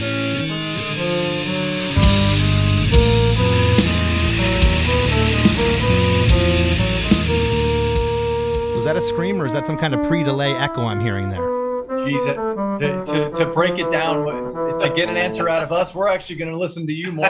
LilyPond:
\new Staff \with { instrumentName = "bassoon" } { \time 4/4 \tempo 4 = 124 cis'4 gis4 f4 fis4 | g4 gis4 ais4 b4 | gis4 fis4 b8 a8 gis8 ais8 | b4 f4 fis8 gis8 ais4~ |
ais2.~ ais8 dis'8~ | dis'8 d'4 e'4 f'4 b8~ | b8 c'8 b8 a8 g8 fis8 d8 e8 | f8 e8 d8 b,8 e4 a,4 | }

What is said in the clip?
That a scream or is that some kind of pre-delay echo I'm hearing there? Jeez, to, to, to break it down, to get an answer out of us, we're actually going to listen to you more